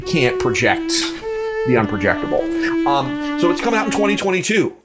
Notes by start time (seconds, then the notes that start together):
0.01 F#4
0.59 E4
1.21 A4
1.81 D4
2.38 E4
3.02 D4
3.59 C#4